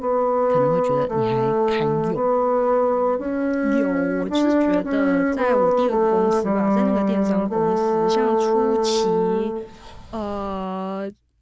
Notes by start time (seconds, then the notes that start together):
0.00 B3
1.08 A3
2.14 B3
3.18 C#4
4.29 D4
4.84 C#4
5.36 B3
5.89 A3
6.43 G3
7.49 A3